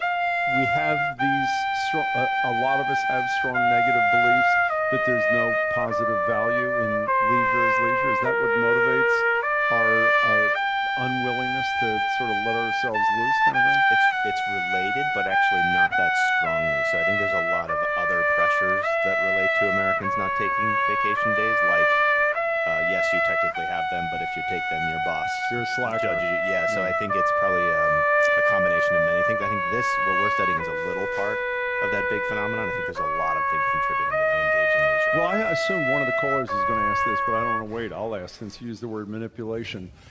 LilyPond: \new Staff \with { instrumentName = "trumpet" } { \time 4/4 \tempo 4 = 51 f''4 g''2 f''4 | dis''4 d''4 c''4 ais'4 | d''4 g''2 a''8 g''8 | fis''4 g''8 fis''8 e''4 d''4 |
e''4 cis''4 d''4 e''4 | fis''2 e''4 d''4~ | d''4 cis''4 b'2 | cis''4 dis''4 e''4 cis''4 | }